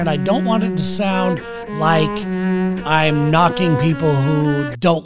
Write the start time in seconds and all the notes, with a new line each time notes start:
0.00 F#3
1.09 B3
1.40 A#3
1.67 G#3
2.21 F#3
2.80 A#3
3.34 B3
3.91 C#4
4.44 D4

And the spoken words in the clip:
and I don't want it to sound like I'm knocking people who don't